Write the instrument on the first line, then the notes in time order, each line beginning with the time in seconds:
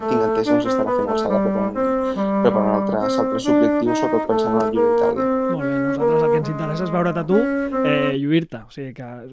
bassoon
0.00 A3
0.45 D4
0.64 C4
0.85 B3
1.06 A3
1.28 G3
1.74 C4
2.15 G3
2.99 C4
3.43 D4
3.85 D#4
4.29 A3
4.74 A#3
5.14 C4
5.57 C#4
5.98 A#3
6.41 G#3
7.29 C#4
7.70 C4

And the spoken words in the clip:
tinc entès, doncs, estarà fent alçada preparant, preparant altres, altres objectius, sobretot pensant en el Giro d'Itàlia. Molt bé, nosaltres el que ens interessa és veure't a tu eh, lluir-te, o sigui, que